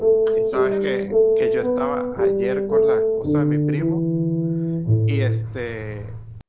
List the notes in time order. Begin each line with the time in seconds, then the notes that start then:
0.00 A3
0.53 G3
1.11 A3
1.62 B3
2.17 G3
2.69 A3
3.24 D3
3.77 E3
4.87 A2